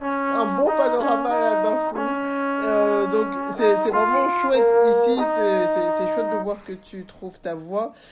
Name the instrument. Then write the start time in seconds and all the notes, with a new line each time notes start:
trombone
0.00 C#4
0.67 D#4
1.01 C#4
1.29 D#4
1.96 C#4
3.58 D#4
3.92 F4
4.53 A#3
5.18 D#4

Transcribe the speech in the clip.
un bon panorama d'un coup. Euh, donc c'est vraiment chouette ici, c'est chouette de voir que tu trouves ta voix.